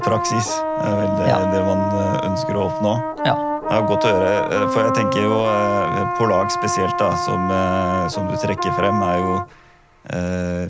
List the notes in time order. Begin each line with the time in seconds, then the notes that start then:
0.00 F4
0.48 D#4
3.16 D4
3.64 D#4
4.52 C4
5.43 F4
8.13 D#4
8.57 F4